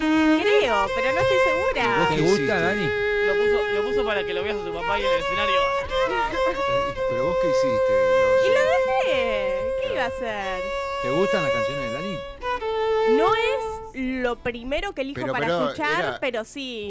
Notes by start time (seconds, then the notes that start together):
0.00 D#4
0.42 G#4
0.66 A#4
0.87 C5
1.75 A#4
2.17 G#4
4.79 A#4
5.00 C5
5.19 C#5
5.89 C5
6.08 A#4
6.32 C5
6.54 C#5
6.95 C5
10.41 C#5
12.41 B4
12.60 A4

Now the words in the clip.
Creo, pero no estoy segura. ¿Y vos ¿Te qué gusta, hiciste? Dani? Lo puso, lo puso para que lo veas a tu papá ahí en el escenario. Eh, Pero vos qué hiciste? Los, Y lo dejé. ¿Qué iba a hacer? ¿Te gustan las canciones de Dani? No es lo primero que elijo Pero- para pero escuchar, era- pero sí.